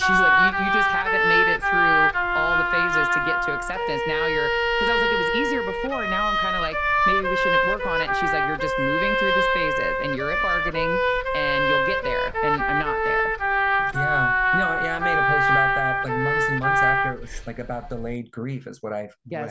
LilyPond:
\new Staff \with { instrumentName = "oboe" } { \time 4/4 \tempo 4 = 112 fis'4 g'4 a'4 g'4 | f'2. ais'4~ | ais'2. dis''4~ | dis''8 d''4 c''4 b'8 g'4 |
c''2. d''4 | b'4 c''4. b'8 a'8 g'8 | a'4 g'4 fis'2 | g'2 a'4 g'4 | }